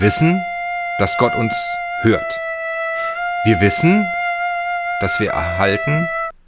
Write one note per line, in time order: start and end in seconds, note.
0.00 2.11 F5
2.11 3.15 E5
3.15 5.25 F5
5.26 6.31 E5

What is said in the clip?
wissen, dass Gott uns hört. Wir wissen, dass wir erhalten,